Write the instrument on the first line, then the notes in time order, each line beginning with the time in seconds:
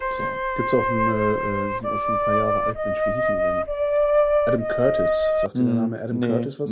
flute
0.00 C5
1.82 D5
2.74 D#5
3.66 D5
4.57 D#5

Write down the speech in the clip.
So. Gibt's auch eine, äh, die sind auch schon ein paar Jahre alt, Mensch, wie hießen die denn? Adam Curtis, sagt dir der Name Adam nee, Curtis was?